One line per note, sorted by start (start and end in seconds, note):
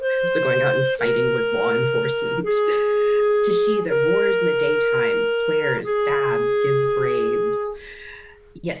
0.00 0.97 C5
0.99 2.43 A#4
2.43 3.87 G#4
3.87 5.80 A#4
5.83 7.76 G#4